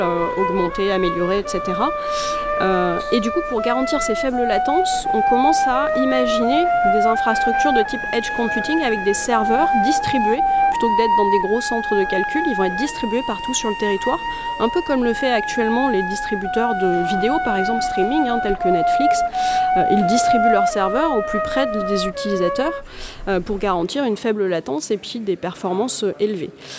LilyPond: \new Staff \with { instrumentName = "flute" } { \time 4/4 \tempo 4 = 84 b'4 cis''4 d''2~ | d''4 e''4 fis''4 g''4 | dis''4 f''4 g''4 gis''4~ | gis''4 g''4 gis''8 g''8 ais''4 |
gis''2 ais''2~ | ais''4 gis''2 fis''4~ | fis''2 f''4 fis''4 | f''4 dis''2 cis''4 | }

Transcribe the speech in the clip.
euh, augmentée, améliorée, etc. Euh, et du coup, pour garantir ces faibles latences, on commence à imaginer des infrastructures de type edge computing avec des serveurs distribués, plutôt que d'être dans des gros centres de calcul, ils vont être distribués partout sur le territoire, un peu comme le fait actuellement les distributeurs de vidéos, par exemple streaming, hein, tels que Netflix. Ils distribuent leurs serveurs au plus près des utilisateurs pour garantir une faible latence et puis des performances élevées.